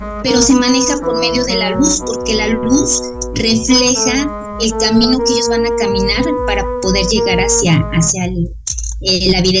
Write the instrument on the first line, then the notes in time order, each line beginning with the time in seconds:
bassoon
0.00 G#3
0.25 A#3
0.49 B3
1.00 E3
1.47 F#3
1.97 B2
3.67 B3
3.94 A3
4.15 G#3
4.69 A3
5.16 A#3
6.13 B3
7.15 A#3
7.64 G#3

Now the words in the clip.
pero se maneja por medio de la luz, porque la luz refleja el camino que ellos van a caminar para poder llegar hacia, hacia eh, la vida